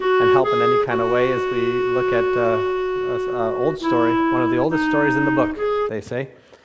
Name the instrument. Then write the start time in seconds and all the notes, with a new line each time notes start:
clarinet
0.00 F#4
0.42 G#4
0.87 F#4
3.80 E4
4.67 D#4
5.54 G#4